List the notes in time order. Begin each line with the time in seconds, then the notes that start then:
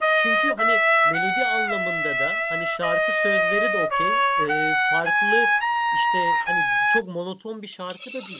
0.00 D#5
0.58 E5
1.13 F#5
1.68 E5
2.81 D#5
3.90 C#5
4.48 F#5
5.04 G#5
5.60 A#5
6.45 G#5